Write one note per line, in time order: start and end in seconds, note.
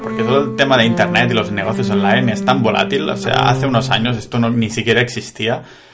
0.00 0.81 A3
0.81 1.62 F3
1.63 3.25 G3
3.28 4.09 C3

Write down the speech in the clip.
Porque todo el tema de Internet y los negocios online es tan volátil. O sea, hace unos años esto ni siquiera existía.